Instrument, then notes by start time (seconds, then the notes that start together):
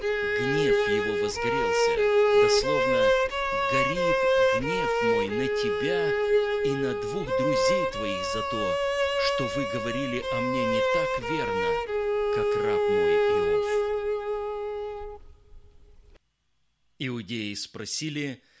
violin
0.00 G#4
1.35 A#4
1.96 G#4
2.62 C5
3.30 C#5
3.94 C5
4.62 A#4
5.28 G#4
7.26 C5
7.91 C#5
10.22 C5
11.21 A#4
11.86 G#4